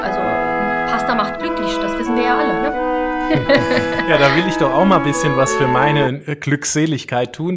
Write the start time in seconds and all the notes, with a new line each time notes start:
0.00 E3 B3 G#4 E5
1.37 G#3 E4 B4
2.03 A3 C#5 F#5
2.71 B3 D#4 B4
3.41 E3 E4 G#5
4.08 E4
4.39 D#4
4.74 C#4 C#5
5.10 B3
5.43 A3 F#4 A5
5.78 E4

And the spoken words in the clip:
Also Pasta macht glücklich, das wissen wir ja alle, ne? Ja, da will ich doch auch mal ein bisschen was für meine äh, Glückseligkeit tun.